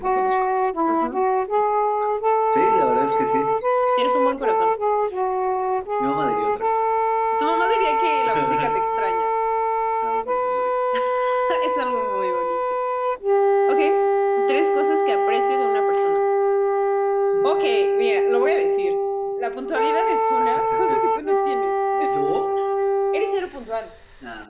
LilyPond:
\new Staff \with { instrumentName = "saxophone" } { \time 4/4 \tempo 4 = 82 fis'4 e'8 fis'8 gis'4 a'4~ | a'4 b'4 a'8 gis'8 fis'4 | gis'4 a'2.~ | a'2 b'2~ |
b'2 g'2~ | g'1~ | g'2. a'4~ | a'4 g'2. | }